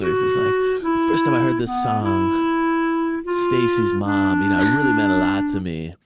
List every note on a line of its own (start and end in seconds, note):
0.00 0.80 F#4
0.80 1.61 E4
1.62 2.01 B3
2.01 3.23 E4
3.23 4.02 F4
4.02 5.62 D4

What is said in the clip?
And he's just like, the first time I heard this song, Stacy's mom, you know, it really meant a lot to me.